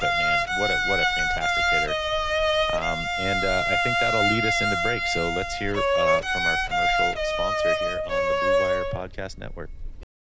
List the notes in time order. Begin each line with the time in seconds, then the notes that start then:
0.00 F5
0.46 F#5
1.40 F5
1.87 D#5
2.80 F5
5.74 C#5
6.22 F#5
6.70 F5
7.15 D#5
8.09 C#5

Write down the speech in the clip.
But man, what a what a fantastic hitter! Um, and uh, I think that'll lead us into break. So let's hear uh, from our commercial sponsor here on the Blue Wire Podcast Network.